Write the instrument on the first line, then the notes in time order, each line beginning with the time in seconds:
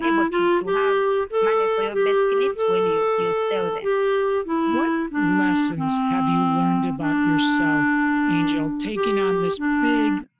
clarinet
0.00 E4
0.30 F4
0.64 G4
1.30 A4
1.92 G4
2.55 A4
3.82 G4
4.45 E4
5.10 D4
5.76 C4
6.99 D4
8.94 G4
9.57 D4